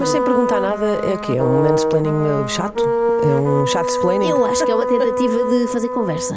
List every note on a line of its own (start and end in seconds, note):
0.00 0.68 B3
0.68 1.36 G#3
1.37 2.03 D#3
2.03 2.71 G#3
2.74 3.42 A#3
3.43 6.32 B3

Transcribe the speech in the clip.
Mas sem perguntar nada, é o quê? É um mansplaining uh, chato? É um chato explaining? Eu acho que é uma tentativa de fazer conversa.